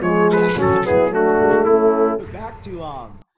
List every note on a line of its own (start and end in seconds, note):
0.00 0.55 F3
0.00 0.55 G#3
0.00 0.55 G#4
0.00 0.29 C#5
0.31 0.59 B4
0.56 1.39 F#3
0.56 0.83 C#4
0.56 0.84 F#4
0.56 0.86 A4
0.84 1.10 B3
0.84 1.12 E4
0.84 1.13 G#4
1.10 2.19 A3
1.10 1.67 D4
1.10 1.64 F#4
1.40 1.66 G#3
1.64 2.20 A3
1.64 2.22 C#4
1.64 2.19 E4